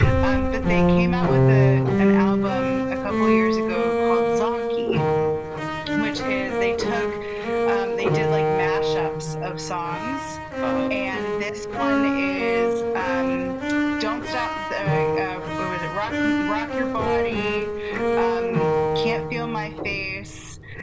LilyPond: \new Staff \with { instrumentName = "double bass" } { \time 4/4 \tempo 4 = 97 c'4 f4 c4 g4 | c'4 a4 ais2 | dis4 dis'8 d'8 c'8 ais8 gis4 | ais4 dis2. |
dis'4 c'4 gis4 cis'4 | ais4 c'4 d'4 dis'4 | dis4 dis'4 d'4 c'8 ais8 | gis4 ais4 dis2 | }